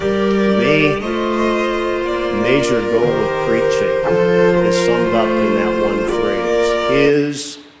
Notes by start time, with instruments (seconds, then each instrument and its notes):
0.00 double bass G3, clarinet G4, viola A#4, violin D5
1.00 double bass A3, clarinet F4, viola C5, violin D#5
2.01 double bass A#3, violin D5
2.54 viola A#4
3.04 double bass D#3, clarinet G4, violin C5
4.04 double bass F3, clarinet F4, viola A4
4.58 viola A#4
5.04 double bass A3, viola C5
6.08 double bass A#3, viola A#4, violin D5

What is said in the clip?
To me, a major goal of preaching is summed up in that one phrase His